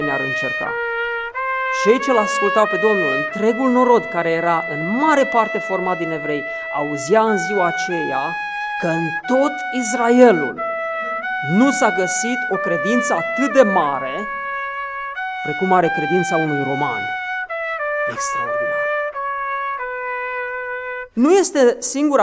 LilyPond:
\new Staff \with { instrumentName = "trumpet" } { \time 4/4 \tempo 4 = 91 dis''4 ais'4 c''4 cis''4 | dis''4 e''2.~ | e''2. fis''4 | gis''2 fis''2 |
e''4 fis''2 d''4 | e''8 d''8 cis''2 fis''4 | g''4 fis''4. e''8 d''8 cis''8 | d''4 cis''4 b'2 | }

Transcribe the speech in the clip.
ne-ar încerca. Cei ce l-ascultau pe Domnul, întregul norod care era în mare parte format din evrei, auzea în ziua aceea că în tot Israelul nu s-a găsit o credință atât de mare precum are credința unui roman. Extraordinar. Nu este singura